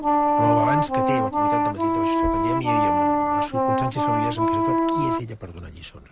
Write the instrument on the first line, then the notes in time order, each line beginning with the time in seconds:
saxophone
0.00 D4
0.87 C4
1.30 D4
1.74 E4
2.61 D4
3.48 C4
3.92 D4
4.34 E4